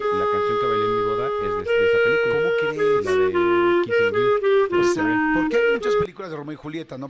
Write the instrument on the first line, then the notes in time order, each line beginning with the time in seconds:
clarinet
0.00 G#4
1.65 A#4
2.76 G#4
3.04 F#4
3.31 F4
3.88 A#4
4.12 G#4
4.40 G4
4.69 F4
4.95 D#4
5.50 A#4
5.80 G#4